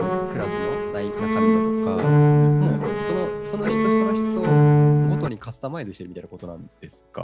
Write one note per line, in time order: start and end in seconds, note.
0.00 0.41 F#3
0.41 1.19 G#3
1.19 2.00 A3
2.02 2.83 D3
2.86 3.67 G#3
3.68 4.45 A3
4.45 5.26 D3